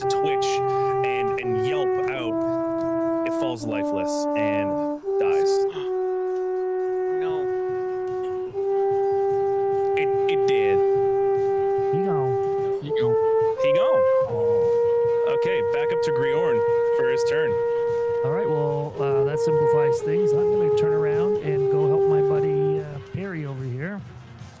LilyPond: \new Staff \with { instrumentName = "horn" } { \time 4/4 \tempo 4 = 84 g'2 fis'4 e'4~ | e'4 d'2 g'4 | fis'1 | g'1~ |
g'2 a'4 c''4 | ais'1~ | ais'2~ ais'8 gis'8 ais'4 | gis'2 g'2 | }